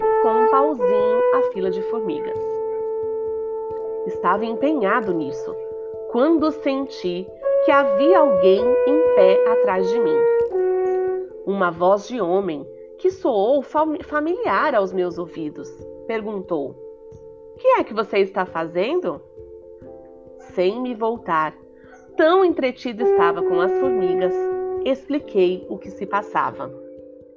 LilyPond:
\new Staff \with { instrumentName = "horn" } { \time 4/4 \tempo 4 = 77 a'4 b'4 a'2~ | a'1~ | a'4. cis''4. b'4~ | b'8 ais'4 fis'4 a'4.~ |
a'1~ | a'1~ | a'1~ | a'4. g'8 fis'2 | }